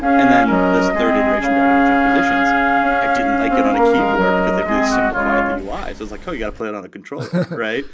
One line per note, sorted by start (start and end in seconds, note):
0.00 0.47 C#4
0.00 0.94 C#4
0.00 0.46 G#4
0.00 0.47 F5
0.46 0.93 F#3
0.46 0.93 A#4
0.46 1.41 D#5
0.93 1.40 G#3
0.93 1.36 C4
0.93 3.72 G#4
1.36 2.80 C#3
1.36 4.62 C#4
1.36 4.19 F5
2.81 3.49 C#4
3.49 3.73 C4
3.72 3.96 A#3
3.72 4.65 A#4
3.96 4.17 G#3
4.17 4.63 F#3
4.17 5.12 D#5
4.63 5.10 G#3
4.63 5.12 C4
4.63 4.90 G#4
4.90 5.12 F#4
5.12 5.60 C#3
5.12 5.58 G#3
5.12 5.59 F4
5.12 5.59 C#5